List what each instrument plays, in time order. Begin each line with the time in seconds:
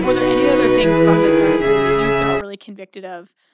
0.00 cello B2, viola D#4, violin F#4 B4
0.82 cello E3, viola E4, violin G#4
1.26 cello D#3
1.59 cello C#3, viola G#4, violin E5